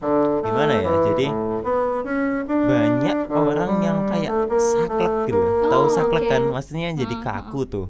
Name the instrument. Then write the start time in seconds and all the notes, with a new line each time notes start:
bassoon
0.01 D3
0.42 A3
0.82 E3
1.22 A2
1.63 B3
2.03 C#4
2.47 D4
3.28 D3
3.65 G3
4.26 A3
4.49 A#3
4.87 A3
5.30 A#3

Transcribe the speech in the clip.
gimana ya? Jadi banyak orang yang kayak saklek gitu loh. Tahu Oh, saklek oke. kan? Maksudnya jadi ha, kaku tuh.